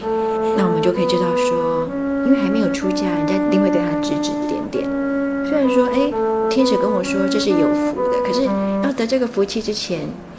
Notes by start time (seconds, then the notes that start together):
0.00 A3
0.93 B3
1.86 C#4
2.79 D4
4.71 C#4
5.61 B3
6.10 A3
6.56 B3
7.01 C#4
7.47 D4
7.95 B3
8.44 G3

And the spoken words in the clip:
那我们就可以知道说，因为还没有出嫁，人家一定会对她指指点点。虽然说，哎，天使跟我说这是有福的，可是要得这个福气之前，